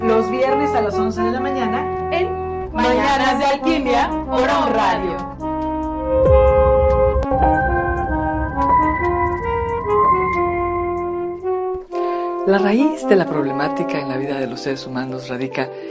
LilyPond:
\new Staff \with { instrumentName = "saxophone" } { \time 4/4 \tempo 4 = 134 fis'4 gis'4 fis'8 f'8 fis'4~ | fis'2 dis'4 cis'4 | c'8 cis'8 dis'8 c'8 cis'2 | dis'2 gis'2 |
cis'8 dis'8 f'4 dis'4 cis'8 dis'8 | f'4 ais'4 gis'8 fis'8 f'4~ | f'4. fis'4 f'4. | fis'8 dis'8 c'8 cis'16 dis'16 cis'2 | }